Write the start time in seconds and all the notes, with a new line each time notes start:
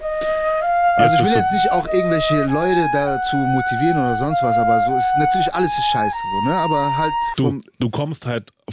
0.00 D#5
0.61 F5
1.21 F#5
1.85 D#5
2.47 G#5
3.04 F#5
4.29 F5
4.88 F#5
5.51 G#5
6.12 A#5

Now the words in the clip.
Also ich will jetzt nicht auch irgendwelche Leute dazu motivieren oder sonst was, aber so ist natürlich alles ist scheiße, so, ne? Aber halt Du, du kommst halt